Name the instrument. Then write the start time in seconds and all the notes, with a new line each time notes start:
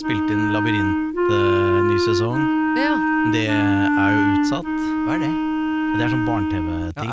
clarinet
0.00 D#4
1.13 F4
2.29 D#4
3.44 D4
4.61 D#4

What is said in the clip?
spilt inn Labyrint eh, ny sesong. Ja. Det er jo utsatt. Hva er det? Det er sånn Ja, barne-TV-ting.